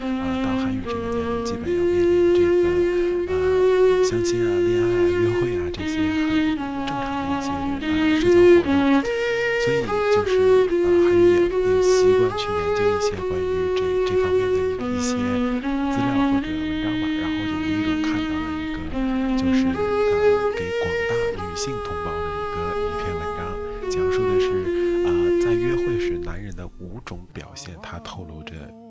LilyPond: \new Staff \with { instrumentName = "viola" } { \time 4/4 \tempo 4 = 73 c'4 ais4 f'2 | fis'4 f'2 dis'4 | cis'4. dis'8 f'8 cis'8 ais'4 | gis'8 fis'8 f'4 fis'4 gis'4 |
fis'2 b4 cis'4 | dis'2. c'4 | gis'4 ais'4 gis'2~ | gis'4 fis'4 f'2 | }